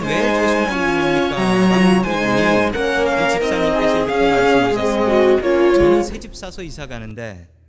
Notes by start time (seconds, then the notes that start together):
0.00 G#3 D#4 C5 G#5
0.69 C#4 F4 C#5
1.34 F#3 F#4 A#5
1.71 F4
2.03 G#3 D#4 C5 G#5
2.72 A#3 C#4 A#4 F#5
3.05 F5
3.38 C4 D#4 D#5
3.74 G#4
4.07 C#4 F5
4.70 G#3 C4 D#5
5.07 F#4
5.40 A#3 C#4 F4 C#5
5.75 G#3 F4